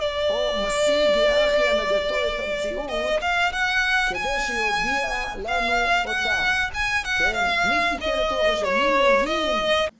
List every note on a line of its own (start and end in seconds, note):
0.00 2.87 D5
2.88 3.20 D#5
3.21 3.52 F5
3.52 4.13 F#5
4.13 5.41 G#5
5.47 6.06 F5
6.06 6.70 F#5
6.73 7.04 G#5
7.04 7.33 F#5
7.33 7.97 F5
8.00 8.63 D#5
8.63 9.26 C#5
9.26 9.89 D#5